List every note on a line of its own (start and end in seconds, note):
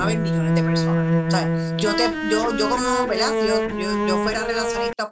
0.00 1.83 E3
1.83 2.13 E4
2.13 2.43 D#4
2.46 2.77 C#4
2.78 3.08 B3
3.08 3.69 A3
3.70 4.32 G#3
4.34 4.93 A#3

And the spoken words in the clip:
a ver millones de personas. O sea, yo, te, yo, yo como, ¿verdad? Yo, yo, yo fuera relacionista